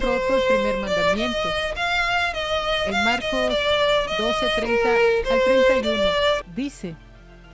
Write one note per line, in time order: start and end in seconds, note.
0.00 0.86 C5
0.86 1.15 D5
1.16 1.74 D#5
1.76 2.33 F5
2.33 2.91 D#5
2.91 3.20 F5
3.20 3.49 D#5
3.49 4.07 D5
4.07 4.64 D#5
4.64 5.22 A#4
5.24 5.82 C5
5.83 6.41 D5